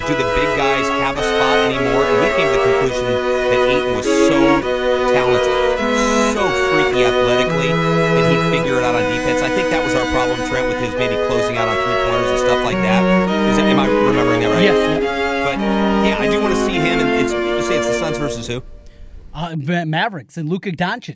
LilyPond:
<<
  \new Staff \with { instrumentName = "violin" } { \time 4/4 \tempo 4 = 104 e''2 fis''4 e''4~ | e''4 dis''2 cis''4 | dis''2 e''4 fis''4 | dis''4 e''2 fis''4~ |
fis''2. dis''4 | e''4 dis''4 cis''4 dis''4 | b'8 cis''8 dis''4 f''4 dis''4~ | dis''4 f''4 d''2 | }
  \new Staff \with { instrumentName = "violin" } { \time 4/4 b'4 cis''4 dis''4 cis''4~ | cis''4 b'2 gis'8 ais'8 | b'2. cis''4 | b'1~ |
b'1 | cis''4. b'8 ais'2 | gis'2. ais'4 | gis'8 fis'8 f'2. | }
  \new Staff \with { instrumentName = "viola" } { \time 4/4 gis'2 a'4 gis'4 | g'4 fis'2 e'4 | fis'2 b4 fis'4~ | fis'4 gis'2 dis'4~ |
dis'2. gis'4 | fis'2. dis'4~ | dis'2 cis'2 | c'2 ais2 | }
  \new Staff \with { instrumentName = "cello" } { \time 4/4 e'8 dis'8 cis'4 c'4 cis'8 b8 | ais4 b2 cis'4 | b4 ais4 gis4 ais4 | b4 e2 b4~ |
b1 | ais4 b4 fis4 g4 | gis8 ais8 c'4 cis'4 g4 | gis4 a4 ais2 | }
>>